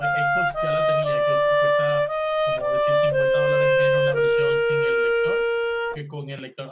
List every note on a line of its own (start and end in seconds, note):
0.00 0.52 F5
0.53 1.04 D#5
1.04 2.07 D5
2.07 2.59 D#5
2.60 3.11 D5
3.11 4.13 C5
4.13 5.94 A#4